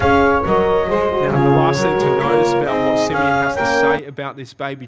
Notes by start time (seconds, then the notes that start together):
0.00 C#4 G#4 C#5 F5
0.45 F#3 A#4 D#5
0.88 G#3 G#4 C5
1.11 F#4
1.30 C#3 F4 G#4 C#5
1.75 F#3 F#4 A#4
1.98 G#3
2.22 A#3 F4
2.64 C4 D#4 G#4 D#5
3.12 C#4 F5
3.55 A#3 A#4 G5